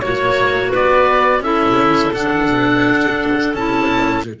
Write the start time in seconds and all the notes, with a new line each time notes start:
0.00 A#3 F#4 C#5
0.70 B3 B4 D5
1.40 C#4 E4 A4 E5
2.13 D4 F#5
3.53 C#4 E4 A5